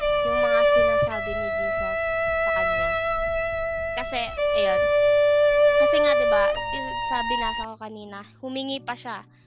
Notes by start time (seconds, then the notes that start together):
0.00 D5
1.10 E5
4.37 D5
6.55 A#5